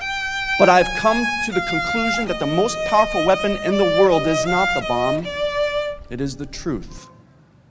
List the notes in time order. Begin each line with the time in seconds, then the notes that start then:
0.00 G5
0.76 G#5
1.51 F5
2.27 D#5
3.72 D5
4.09 D#5
4.46 F5
4.81 D#5
5.24 D5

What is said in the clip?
But I've come to the conclusion that the most powerful weapon in the world is not the bomb, it is the truth.